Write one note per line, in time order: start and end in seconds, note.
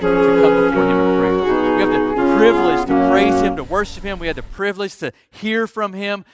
0.00 0.72 F3
0.00 1.43 C#4
0.00 0.72 G#4
0.00 0.35 C#5
0.35 0.70 B4
0.73 1.45 F#3
0.73 2.15 F#4
0.73 1.42 A#4
1.42 2.15 B2
1.42 2.13 D#4
1.42 2.83 G#4
2.13 2.85 C#3
2.13 2.49 C#4
2.13 2.86 F4
2.51 2.87 B3
2.83 3.57 F#2
2.83 3.58 A#3
2.83 3.58 C#4
2.83 3.55 F#4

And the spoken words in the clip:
to come before Him in prayer. We have the privilege to praise Him, to worship Him. We have the privilege to hear from Him.